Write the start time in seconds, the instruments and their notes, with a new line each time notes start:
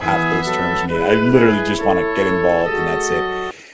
0.00 tuba E3, saxophone B3, oboe G#4 E5
0.44 tuba F#3, oboe A4
0.88 tuba G#3, saxophone E4, oboe B4
1.33 oboe G#4
1.77 tuba A3, oboe A4 C#5
2.65 tuba G#3, saxophone F#4, oboe D#5
3.08 tuba F#3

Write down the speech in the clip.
half those terms mean. I literally just want to get involved and that's it.